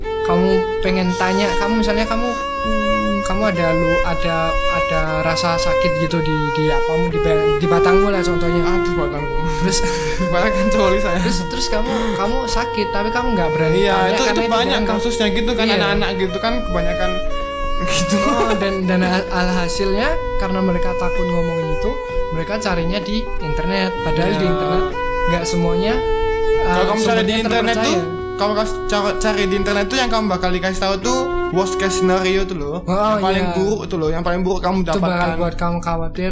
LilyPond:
\new Staff \with { instrumentName = "violin" } { \time 4/4 \tempo 4 = 59 a'4 ais'4 cis''4. c''8 | cis''4 c''4 ais'4 gis'8 g'8 | f'4 ais'4 c''4 ais'4~ | ais'1 |
dis''4 cis''4. b'4.~ | b'2. ais'4 | fis'8 b'8 a'2 fis'4~ | fis'2~ fis'8 f'8 fis'4 | }